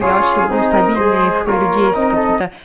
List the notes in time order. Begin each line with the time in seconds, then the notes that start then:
0.00 C#4 F4 G#4 C#5
0.49 C4 D#4 D#5
0.71 A#4
0.95 G#3 G#4 C5
1.44 A#3 F4 A#4 C#5
1.93 C4 D#4 D#5
2.15 A4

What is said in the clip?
Я очень люблю стабильных людей с каким-то...